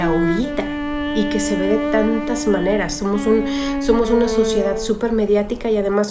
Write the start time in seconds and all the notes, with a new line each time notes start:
0.00 E4
0.41 D4
3.13 C#4
4.03 A3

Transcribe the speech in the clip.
ahorita y que se ve de tantas maneras. Somos, un, somos una sociedad súper mediática y además